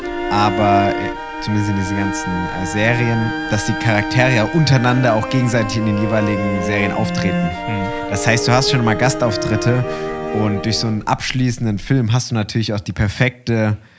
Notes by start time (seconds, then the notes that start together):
0.00 D4 F4 A#4 F5
1.14 D#4 G5
2.33 D#3
3.48 D#4
4.63 D4
5.18 C4 C5
5.79 A#3
6.35 G#3 F5
6.93 F3
7.53 A#3 D4 A#4
8.10 G#4
8.65 D#3 D#4 D#5
9.24 F4
9.81 A#3 G4